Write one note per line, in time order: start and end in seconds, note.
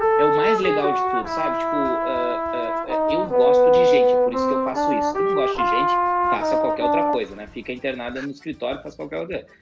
0.00 0.62 A4
0.62 0.83 G#4
0.83 1.24 F#4
1.24 2.88 E4
2.88 3.29 D#4
3.29 4.31 B3
4.31 4.72 C4
4.74 5.14 D4
5.14 5.55 G4
5.57 6.39 F4
6.39 6.79 D#4
6.79 7.20 D4